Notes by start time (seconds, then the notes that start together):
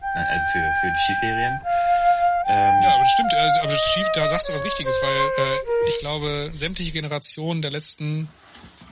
0.00 G5
1.62 F5
2.43 G5
3.23 F5
3.62 D#5
4.43 C#5
4.84 C5
5.64 A#4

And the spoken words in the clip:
Nein, also für, für die Skiferien. Ähm, ja, aber das stimmt. Aber das, da sagst du was Richtiges, weil äh, ich glaube, sämtliche Generationen der letzten,